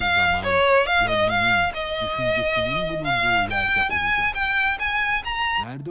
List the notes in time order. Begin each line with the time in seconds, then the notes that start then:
0.00 F5
0.43 C#5
0.86 F5
1.07 D#5
1.29 F5
1.74 D#5
3.03 F5
3.49 G5
3.90 G#5
4.34 G5
4.79 G#5
5.24 A#5